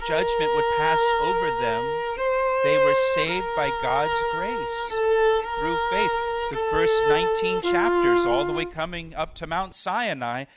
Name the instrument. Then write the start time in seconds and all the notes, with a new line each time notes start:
violin
0.00 A#4
2.17 C5
3.27 A#4
4.89 A4
5.43 A#4
6.53 A4
7.62 F4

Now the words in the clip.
judgment would pass over them. They were saved by God's grace through faith the first 19 chapters, all the way coming up to Mount Sinai,